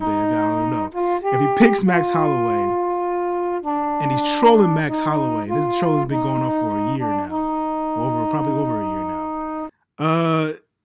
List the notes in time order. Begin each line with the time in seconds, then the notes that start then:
0.00 D#4
0.92 F4
1.20 G4
1.82 F4
3.61 D4
4.86 D#4
5.45 F4
6.07 D#4
6.97 D4
7.27 D#4